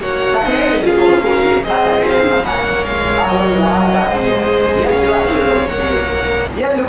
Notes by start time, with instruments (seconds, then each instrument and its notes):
0.00 cello A#3, viola F#4, violin C#5 F#5
0.44 cello C4, viola D#4, violin D#5
0.80 cello C#4, viola F4, violin G#4 F5
1.23 viola F#4, violin A#4
1.62 cello C4, viola G#4, violin C5 D#5
2.08 violin F5
2.45 cello A#3, viola A#4, violin C#5 F#5
2.84 cello G#3, violin F5
3.24 cello F#3, violin D#5
4.07 cello G#3, viola G#4, violin C5
4.88 cello C#4, violin C#5 F5
5.26 cello C4
5.68 cello A#3, viola A#4, violin F#5